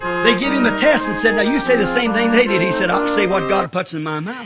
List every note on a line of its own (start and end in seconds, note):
0.00 0.43 F3
0.00 0.40 F4
0.00 0.40 G#4
0.00 0.40 C5
0.40 0.81 G3
0.40 1.52 D#4
0.40 1.02 A#4
0.40 0.81 D#5
0.81 1.21 G#3
0.81 1.22 C5
1.02 1.43 G#4
1.23 1.63 D#3
1.23 1.64 A#4
1.43 1.82 G4
1.52 1.62 C#4
1.63 2.03 F3
1.63 2.05 C4
1.63 2.01 G#4
1.82 2.03 F4
2.01 2.44 G3
2.01 2.43 A#3
2.01 2.44 D4
2.01 2.42 A#4
2.43 2.86 A3
2.43 2.83 C4
2.43 2.64 F4
2.43 2.86 C5
2.67 2.87 D#4
2.83 3.29 A#3
2.83 3.24 F4
2.83 3.27 D5
2.90 3.28 D4
3.26 3.66 C4
3.26 3.66 G4
3.26 3.66 C5
3.26 3.66 D#5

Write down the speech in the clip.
They give him a test and said, now you say the same thing they did. He said, I'll say what God puts in my mouth.